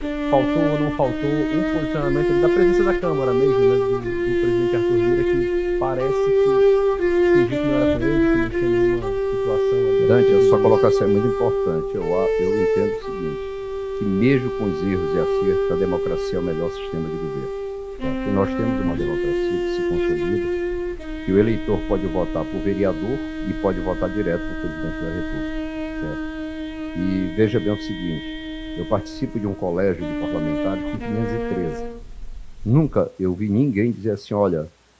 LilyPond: \new Staff \with { instrumentName = "viola" } { \time 4/4 \tempo 4 = 60 d'4 dis'4 f'4 g'4 | f'2 g'4 f'8 d'8 | e'8 f'8 g'2. | a'4 g'2.~ |
g'2 c'4 f'4~ | f'4 dis'2.~ | dis'1~ | dis'2 d'4 ais4 | }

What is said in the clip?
faltou ou não faltou um posicionamento da presença da Câmara mesmo, né, do, do presidente Arthur Lira, que parece que fingiu que não era com ele, que não tinha nenhuma situação ali. Dante, a sua disso. colocação é muito importante. Eu, eu entendo o seguinte, que mesmo com os erros e acertos, a democracia é o melhor sistema de governo. Certo? E nós temos uma democracia que se consolida, que o eleitor pode votar por vereador e pode votar direto para o presidente da República. Certo? E veja bem o seguinte, eu participo de um colégio de parlamentares com 513. Nunca eu vi ninguém dizer assim: olha,